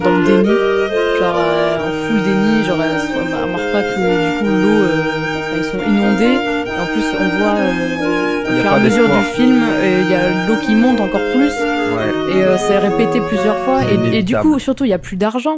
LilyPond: <<
  \new Staff \with { instrumentName = "violin" } { \time 4/4 \tempo 4 = 135 ais'8 c''8 dis''2 d''4 | g''1 | f''2 g''2~ | g''4 f''2 g''4~ |
g''4 gis''2 g''4 | f''4 g''2.~ | g''4 f''2 dis''4~ | dis''4 cis''2 dis''4 | }
  \new Staff \with { instrumentName = "clarinet" } { \time 4/4 f'4 ais'4 c''4 ais'4~ | ais'2. c''4~ | c''4 ais'2.~ | ais'1~ |
ais'4 c''4 ais'2~ | ais'1 | c''2 ais'8 gis'8 fis'4 | gis'2 fis'2 | }
  \new Staff \with { instrumentName = "clarinet" } { \time 4/4 d'4 g'4 f'2 | dis'1~ | dis'4 d'4 dis'2~ | dis'4 d'8 dis'8 f'8 d'8 dis'4~ |
dis'2 f'4 dis'4 | d'4 dis'2.~ | dis'2 d'4 dis'8 cis'8 | b2 ais4 fis4 | }
  \new Staff \with { instrumentName = "tuba" } { \time 4/4 ais8 a8 g4 a4 ais4 | dis2 dis'8 d'8 c'8 ais8 | gis4 ais4 dis2 | dis'4 ais8 c'8 d'8 ais8 dis'4 |
d'4 c'4 d'4 dis'4 | ais4 dis2 dis'8 d'8 | c'8 ais8 gis4 ais4 dis4 | gis8 fis8 e4 fis4 b,4 | }
>>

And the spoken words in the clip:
dans le déni. Genre, euh, en full déni. Genre, elle se remar- remarque pas que du coup, l'eau, euh, ils sont inondés. En plus, on voit euh, au fur et à mesure du film, euh, il y a l'eau qui monte encore plus. Ouais. Et euh, c'est répété plusieurs fois. Et, et du coup, surtout, il y a plus d'argent.